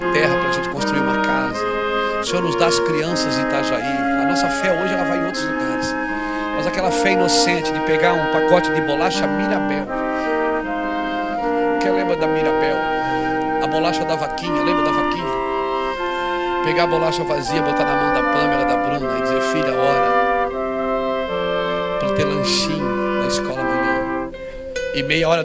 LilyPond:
<<
  \new Staff \with { instrumentName = "flute" } { \time 4/4 \tempo 4 = 79 c''4 dis''2 cis''4 | dis''4 f''4 dis''4 gis''4~ | gis''4 f''4 g''2~ | g''4 dis''4 f''2 |
g''2. ais''4~ | ais''4 a''2 g''4 | f''4 e''4 f''4 e''4 | d''2. c''4 | }
  \new Staff \with { instrumentName = "oboe" } { \time 4/4 gis'4 ais'4 c''4 ais'4 | gis'1 | c''4 ais'2.~ | ais'4 g'4 c''4 ais'4~ |
ais'2. d''4 | c''2. d''4~ | d''4 c''4 d''4 c''4~ | c''2 b'4 g'4 | }
  \new Staff \with { instrumentName = "clarinet" } { \time 4/4 f'4 dis'4 gis'4 f'4 | dis'4 cis'2 dis'4~ | dis'4 d'4 dis'2 | d'4 dis'2 d'4 |
dis'2. f'4 | g'4 f'2 d'4~ | d'4 g'2. | a'4 g'8 f'16 e'16 f'4 e'4 | }
  \new Staff \with { instrumentName = "bassoon" } { \time 4/4 f4 g4 gis4 ais4 | c'4 cis'2 c'4 | gis4 ais4 dis2 | g4 c'8 ais8 gis4 ais4 |
dis2 dis'4 d'4 | e'4 f'2 b4~ | b4 c'4 b4 c'4 | f4 g2 c4 | }
>>